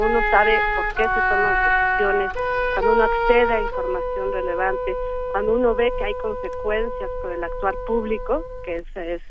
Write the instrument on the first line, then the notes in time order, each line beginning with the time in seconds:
oboe
0.00 G#4
0.95 F#4
2.35 B4
2.80 A#4
3.71 B4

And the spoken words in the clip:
uno sabe por qué se toman las decisiones, cuando uno accede a información relevante, cuando uno ve que hay consecuencias por el actuar público, que es